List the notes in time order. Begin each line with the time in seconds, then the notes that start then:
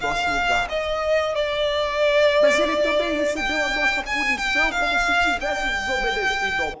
0.00 F5
0.69 D#5
1.35 D5
3.35 G5
4.06 G#5
4.37 G5
4.71 F5
5.40 G5